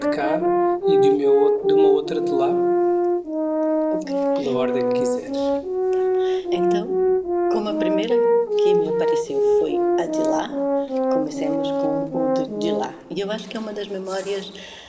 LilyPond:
\new Staff \with { instrumentName = "horn" } { \time 4/4 \tempo 4 = 149 d'8 dis'8 f'4 g'4 gis'4 | g'4 f'2. | dis'2 cis'4 b4~ | b4 cis'4 fis'2 |
f'4 fis'4 f'4 dis'4 | ais'4 gis'4 ais'4 gis'4 | f'4 dis'4 cis'4 c'4 | cis'2 c'4 gis4 | }